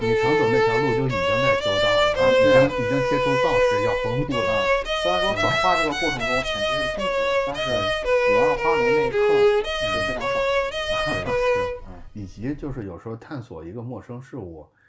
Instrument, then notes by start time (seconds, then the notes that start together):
violin
0.00 A4
1.09 C#5
1.60 D5
2.15 C5
2.67 B4
4.30 C#5
4.85 D#5
5.35 E5
5.91 F#5
6.19 E5
6.43 D#5
6.99 C#5
7.54 D#5
8.04 B4
8.56 A#4
9.11 G#4
9.64 D#5
10.20 C#5
10.71 D#5
11.25 B4